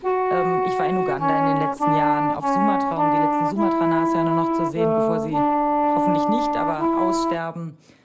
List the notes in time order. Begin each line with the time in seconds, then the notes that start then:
0.02 F#4
1.16 C#4
1.78 D4
2.38 C#4
2.94 D4
3.53 E4
4.72 A3
5.30 D4
6.76 E4